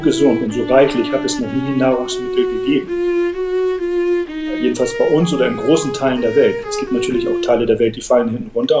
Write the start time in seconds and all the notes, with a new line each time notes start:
0.00 E4
0.50 D4
1.42 C#4
1.92 F#4
2.88 F4
3.33 F#4
3.78 F4
4.27 D#4
4.76 A#4
5.20 G#4
6.16 A#4
6.63 G#4
6.87 F#4
7.12 F4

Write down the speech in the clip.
gesund und so reichlich hat es noch nie Nahrungsmittel gegeben. Jedenfalls bei uns oder in großen Teilen der Welt. Es gibt natürlich auch Teile der Welt, die fallen hinten runter